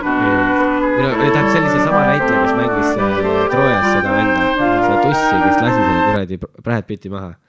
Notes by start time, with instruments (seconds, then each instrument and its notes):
0.00 bassoon B2, clarinet D4, oboe F#4, flute B4
0.56 bassoon B3
0.81 oboe G#4
1.08 bassoon A3, clarinet E4, oboe A4, flute C#5
1.39 bassoon G3
1.61 bassoon F#3, clarinet D4, flute D5
1.87 bassoon G3, clarinet B3, oboe G4
2.18 bassoon A3, clarinet C4, flute C5
2.45 flute D5
2.67 clarinet D4, oboe F#4
2.95 bassoon G3, clarinet G4, oboe B4
3.21 bassoon A3, oboe C5
3.48 bassoon B3, oboe D5, flute G5
3.80 bassoon G3, clarinet F4
4.02 bassoon C4, clarinet D#4, oboe C5
4.54 bassoon D4, clarinet F4, flute F5
4.81 oboe A#4
5.11 clarinet D#4, bassoon D#4, flute G5
5.38 bassoon D4
5.64 bassoon C4, oboe C5, flute A5